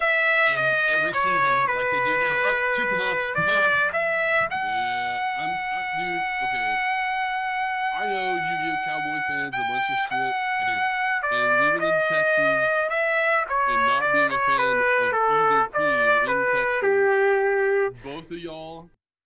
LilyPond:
\new Staff \with { instrumentName = "trumpet" } { \time 4/4 \tempo 4 = 107 e''4 dis''4 cis''4 b'4~ | b'2 d''4 e''4 | fis''1~ | fis''1~ |
fis''4 g''4 fis''2 | d''4 dis''2 e''4 | cis''4 d''8 cis''8 b'4 a'4 | d''4 b'4 g'2 | }